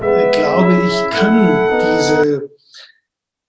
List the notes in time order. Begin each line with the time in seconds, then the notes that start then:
0.00 G#3 B3 G#4 E5
0.56 C#4 E4
1.13 A3 A4 F#5
1.69 B3 D#4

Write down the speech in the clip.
glaube ich, kann diese